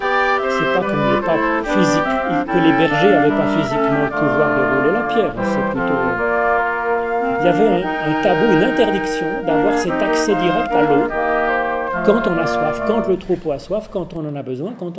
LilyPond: <<
  \new Staff \with { instrumentName = "flute" } { \time 4/4 \tempo 4 = 146 g''4 e''4 d''4 c''4 | d''4 e''8 f''8 g''4 f''4 | e''2 d''2~ | d''4 c''4 a'4 d''4 |
ais'4 f''2 g''4~ | g''2. f''4 | dis''4 f''2 dis''4 | c''2 d''2 | }
  \new Staff \with { instrumentName = "oboe" } { \time 4/4 d''4 c''4 b'4 a'4 | g'2 a'2 | ais'4 a'8 g'8 f'2~ | f'4 g'4 f'2~ |
f'2 ais'2~ | ais'2.~ ais'8 gis'8 | g'4 c''4 ais'8 f'8 g'4~ | g'4 f'2. | }
  \new Staff \with { instrumentName = "clarinet" } { \time 4/4 g'2~ g'8 f'8 e'4 | d'4 c'8 d'8 e'4 d'4~ | d'4 cis'4 a2 | ais4 g4 c'4 ais4~ |
ais4. c'8 d'4 dis'4~ | dis'2. d'4 | dis'2 d'4 ais4~ | ais4 a4 ais4 a4 | }
  \new Staff \with { instrumentName = "bassoon" } { \time 4/4 b4 c'4 g4 a4 | b4 c'4 cis'4 d'4 | g4 a4 d2~ | d4 e4 f4 ais4~ |
ais2. dis'4 | dis2. ais4 | c'8 ais8 gis4 ais4 dis4~ | dis4 f4 ais,2 | }
>>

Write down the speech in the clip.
c'est pas qu'on n'est pas physique, que les bergers n'avaient pas physiquement le pouvoir de rouler la pierre. C'est plutôt, euh, il y avait un, tabou, une interdiction d'avoir cet accès direct à l'eau quand on a soif, quand le troupeau a soif, quand on en a besoin, quand